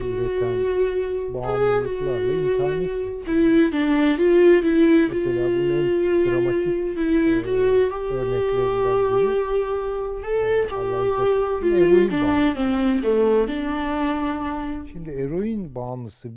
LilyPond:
\new Staff \with { instrumentName = "viola" } { \time 4/4 \tempo 4 = 129 fis'2. gis'4 | fis'2. e'4 | d'4 f'4 e'4 f'4~ | f'2. e'4 |
fis'4 g'2.~ | g'2 a'4 g'4~ | g'4 f'4 d'4 c'4 | a4 d'2. | }